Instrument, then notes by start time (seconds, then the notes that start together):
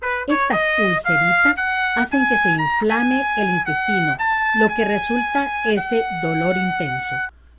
trumpet
0.02 B4
0.29 C#5
0.51 D#5
1.04 F5
1.56 F#5
2.10 G#5
2.58 A#5
2.88 G#5
3.65 F#5
4.19 A5
4.69 G#5
5.75 F#5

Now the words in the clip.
Estas ulceritas hacen que se inflame el intestino, lo que resulta ese dolor intenso.